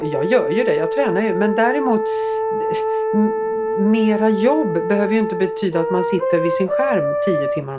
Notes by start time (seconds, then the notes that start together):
0.00 A4
5.71 A#4
6.19 C5
6.68 D5